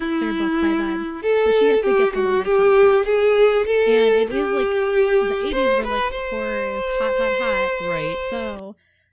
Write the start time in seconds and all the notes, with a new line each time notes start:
0.00 E4
1.22 A4
1.82 G4
2.14 F#4
2.44 G4
3.05 G#4
3.65 A4
4.30 G4
5.52 C5
5.84 B4
6.11 C5